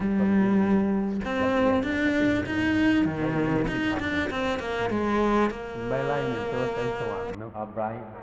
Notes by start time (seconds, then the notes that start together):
0.00 G3
1.24 C4
1.83 D4
2.46 D#4
3.05 D#3
3.67 D#4
3.99 D4
4.30 C4
4.59 A#3
4.90 G#3
5.50 A#3